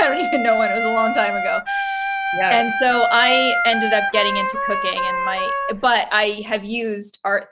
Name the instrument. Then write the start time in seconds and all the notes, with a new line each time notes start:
trumpet
0.00 F5
1.65 G5
2.90 F5
3.71 G5
4.13 C5
4.53 C#5
4.96 C5
5.35 C#5